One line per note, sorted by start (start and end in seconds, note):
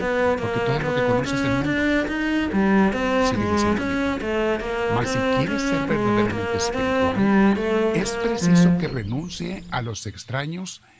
0.00 0.38 B3
0.38 0.80 A#3
0.81 1.24 B3
1.24 1.64 C#4
1.64 2.07 D4
2.07 2.49 D#4
2.52 2.93 G3
2.93 3.35 C4
3.35 3.77 G#3
3.78 4.20 C#4
4.21 4.60 A3
4.60 5.02 A#3
5.04 5.46 C4
5.47 5.88 C#4
5.88 6.30 G#3
6.31 6.73 A#3
6.73 7.15 C4
7.15 7.56 G3
7.56 7.98 A3
8.03 8.40 A#3
8.40 8.82 F3